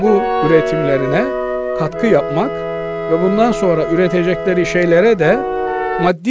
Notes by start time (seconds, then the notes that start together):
0.00 A#3 F#4 C#5 F#5
0.51 E5
0.95 B3 B4 D#5
1.88 E3 G#4 E5
5.16 D#3 F#4 F#5
5.65 A4